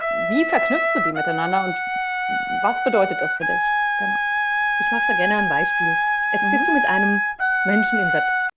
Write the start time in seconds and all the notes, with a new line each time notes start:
0.00 E5
1.14 F#5
3.40 G#5
7.38 F#5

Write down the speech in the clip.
wie verknüpfst du die miteinander und was bedeutet das für dich? Genau. Ich mache da gerne ein Beispiel. Jetzt mhm. bist du mit einem Menschen im Bett,